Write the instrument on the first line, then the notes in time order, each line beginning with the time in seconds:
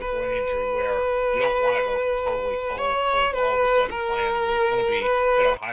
violin
0.00 B4
2.77 C#5
3.33 B4
3.90 A#4
5.01 B4